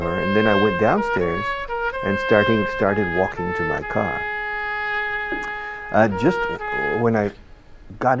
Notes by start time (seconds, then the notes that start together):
0.00 C5
0.96 A#4
1.20 C#5
1.68 A#4
1.92 C5
2.86 G#4
3.35 A4
3.81 G#4
6.10 A#4
6.59 G#4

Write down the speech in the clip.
her, and then I went downstairs and starting started walking to my car. Uh, just when I got